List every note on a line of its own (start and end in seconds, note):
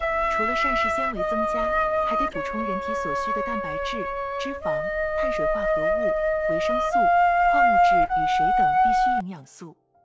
0.00 1.14 E5
1.15 2.30 D#5
2.33 4.60 C#5
4.60 6.91 D#5
6.91 8.06 F5
8.07 9.20 F#5